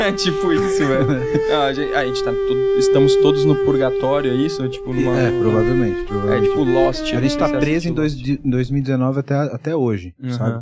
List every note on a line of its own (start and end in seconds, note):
0.00 1.15 G4
1.16 1.73 A4
1.74 4.91 G4
4.91 6.07 F4
6.08 6.63 G4
6.63 6.92 F4
6.93 7.22 D#4
7.22 7.80 D4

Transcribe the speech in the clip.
É tipo isso, velho. Não, a gente, a gente tá todo, estamos todos no purgatório, é isso? Tipo numa, é, provavelmente. É provavelmente. tipo Lost. a gente tá se você preso em, dois. De- 2019 até, até hoje, Uhum, sabe?